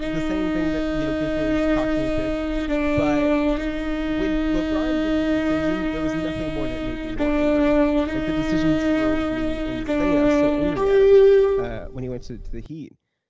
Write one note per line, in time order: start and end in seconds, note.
0.00 2.68 D#4
2.68 3.57 D4
3.57 7.16 D#4
7.18 8.06 D4
8.06 9.85 D#4
9.87 10.75 D4
10.75 11.65 G4